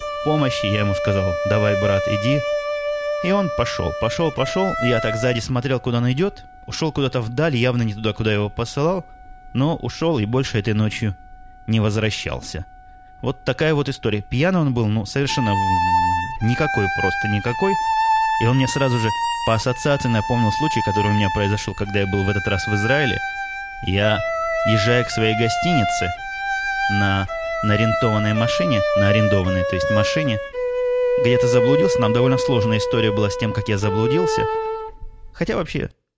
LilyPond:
\new Staff \with { instrumentName = "violin" } { \time 4/4 \tempo 4 = 55 d''1 | e''4 fis''2.~ | fis''1~ | fis''2 a''4 g''4 |
a''4 ais''4 a''2 | g''2 e''4 f''4 | g''4 e''4 d''4 cis''4 | b'2. a'4 | }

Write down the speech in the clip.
помощи. Я ему сказал, давай, брат, иди. И он пошел, пошел, пошел. Я так сзади смотрел, куда он идет. Ушел куда-то вдаль, явно не туда, куда его посылал. Но ушел и больше этой ночью не возвращался. Вот такая вот история. Пьяный он был, ну, совершенно никакой, просто никакой. И он мне сразу же по ассоциации напомнил случай, который у меня произошел, когда я был в этот раз в Израиле. Я, езжая к своей гостинице на, на арендованной машине, на арендованной, то есть машине, где-то заблудился. Нам довольно сложная история была с тем, как я заблудился. Хотя вообще,